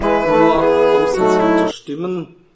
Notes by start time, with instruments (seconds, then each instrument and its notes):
0.00 bassoon E3, trombone G#3, horn E4, violin B4
0.29 trombone A3
0.59 trombone B3, violin G#4
1.14 bassoon F#3, trombone A3, horn D#4, violin F#4
1.39 violin E4